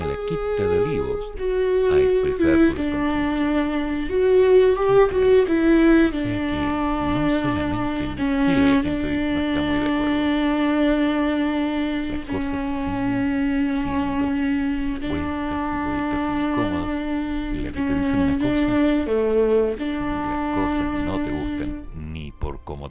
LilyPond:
\new Staff \with { instrumentName = "viola" } { \time 4/4 \tempo 4 = 88 gis'2 fis'4. e'8 | d'2 fis'4 g'8 fis'8 | e'4 d'2. | cis'4 d'2.~ |
d'2 cis'2~ | cis'2 d'2~ | d'2 cis'4 d'4 | a4 d'2. | }